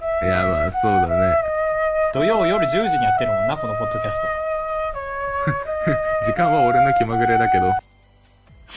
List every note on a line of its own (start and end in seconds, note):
0.00 0.71 E5
0.71 1.07 F#5
1.07 1.42 E5
1.42 2.12 D#5
2.13 2.83 E5
2.83 3.17 F#5
3.17 3.52 E5
3.54 4.93 D#5
4.93 5.64 C#5
5.64 6.35 D#5
6.35 7.06 F5
7.09 7.79 F#5